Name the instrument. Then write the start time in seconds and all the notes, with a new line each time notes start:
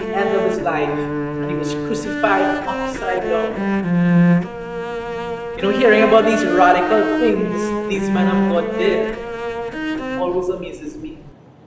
cello
0.00 A3
0.60 D3
2.05 D4
2.65 C4
2.97 A#3
3.22 A3
3.56 G3
3.83 F3
4.42 A#3
5.60 C4
6.18 D4
6.78 D#4
7.33 G#3
7.97 G3
8.55 A3
9.13 A#3
9.72 D#4
9.98 C4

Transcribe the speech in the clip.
the end of his life, and he was crucified upside down. You know, hearing about these radical things these men of God did always amazes me